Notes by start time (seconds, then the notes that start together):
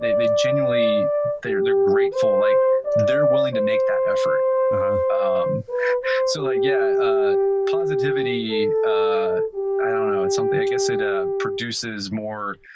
0.00 D5
1.44 G4
2.11 C5
2.84 D5
3.52 C5
5.68 B4
6.02 C5
6.37 G4
8.48 A4
9.53 G4